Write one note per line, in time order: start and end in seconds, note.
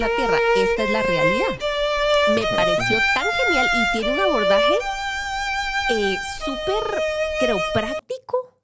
0.00 0.76 A#4
0.76 1.56 C5
1.60 2.40 D5
2.41 2.79 D#5
2.79 3.19 G5
3.19 3.99 F5
4.02 4.79 D5
4.79 6.39 G5
6.40 7.99 D#5